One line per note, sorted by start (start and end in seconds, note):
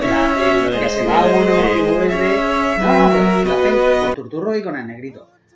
0.00 0.72 C#4
0.00 0.35 E4
0.00 0.69 C#5
0.00 0.70 E5
0.35 0.70 F#4
0.70 2.10 G#3
0.70 2.78 G#4
0.70 2.08 C5
0.70 2.08 D#5
2.08 2.76 C#4
2.08 2.79 C#5
2.08 3.45 E5
2.76 3.45 F#3
2.76 4.14 F#4
2.76 3.10 B4
3.10 3.45 A#4
3.45 4.14 B3
3.45 4.14 B4
3.45 4.14 D#5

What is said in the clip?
la- el Lo de que la se sirena, va uno sí. y vuelve. No, no, pero que, lo hacen con Turturro y con el negrito.